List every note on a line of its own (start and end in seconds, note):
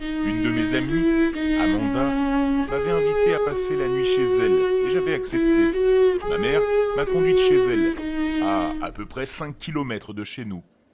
0.00 0.88 D#4
0.89 1.33 E4
1.34 1.78 D#4
1.78 2.66 C#4
2.67 3.51 G#4
3.51 5.27 F#4
5.32 5.73 E4
5.73 6.17 F#4
6.21 7.06 G#4
7.06 7.72 F#4
7.72 7.94 E4
7.98 8.86 D#4